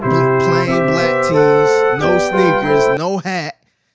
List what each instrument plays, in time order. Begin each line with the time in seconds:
0.00 tuba C3, trombone E4, horn G4, trumpet C5
0.65 tuba C4, trombone G4, horn C5, trumpet E5
0.98 tuba B3
1.30 tuba A3, trombone A4, trumpet F#5
1.98 tuba B3, trombone G4, horn D5, trumpet G5
2.32 tuba G3, trombone F4, horn B4
2.63 tuba A3, trombone E4, horn C5